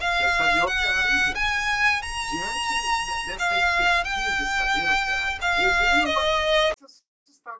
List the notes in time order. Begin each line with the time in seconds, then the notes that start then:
0.00 F5
0.66 F#5
1.35 G#5
2.02 A#5
3.39 F5
4.04 G5
5.41 F5
6.05 D#5